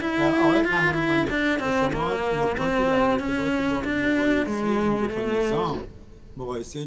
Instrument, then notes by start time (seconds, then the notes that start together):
cello
0.00 E4
0.64 F4
0.94 E4
1.29 D4
1.59 C4
1.92 A#3
2.57 C4
3.19 C#4
3.84 D4
4.46 G#3
5.09 A3